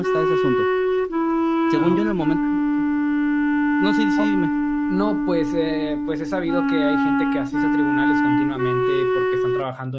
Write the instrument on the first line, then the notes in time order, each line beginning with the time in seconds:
clarinet
0.00 F#4
1.08 E4
2.15 D4
6.44 C#4
7.50 D4
8.55 F#4